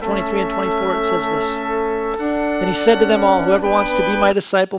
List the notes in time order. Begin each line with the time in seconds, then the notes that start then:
0.00 A3 C#4 A4 E5
2.18 D4 F#5
2.90 C#4
3.61 B3 B4 G5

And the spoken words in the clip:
23 and 24, it says this Then he said to them all, Whoever wants to be my disciple